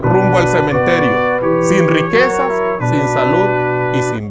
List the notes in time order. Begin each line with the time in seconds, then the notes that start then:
0.00 B2 D4 F#4 B4
0.69 B3 F#4 B4 D5
1.41 E3 G4 C#5
2.10 F#3 F#4 A#4
2.48 E4
2.79 B2 D4 F#4 B4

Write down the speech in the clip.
rumbo al cementerio, sin riquezas, sin salud y sin